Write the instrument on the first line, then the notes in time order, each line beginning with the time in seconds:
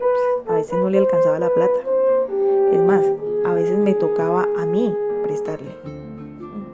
horn
0.00 B4
0.45 A4
0.68 B4
0.92 C5
1.37 B4
1.84 C5
2.28 G4
3.18 G#4